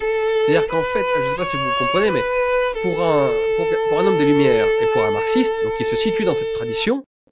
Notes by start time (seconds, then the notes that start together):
0.00 A4
0.68 B4
1.37 C#5
2.05 B4
2.74 A4